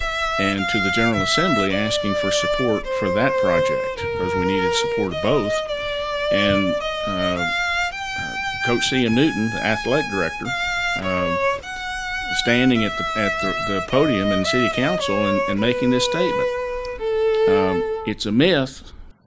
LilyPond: \new Staff \with { instrumentName = "violin" } { \time 4/4 \tempo 4 = 106 e''4 f''4 e''4 d''4~ | d''4 c''2 ais'4~ | ais'4 dis''4 d''2 | dis''4 f''4 g''2 |
gis''2~ gis''8 f''4 cis''8~ | cis''8 fis''2 e''4.~ | e''8 dis''4 e''8 dis''8 cis''4 b'8~ | b'2 a'2 | }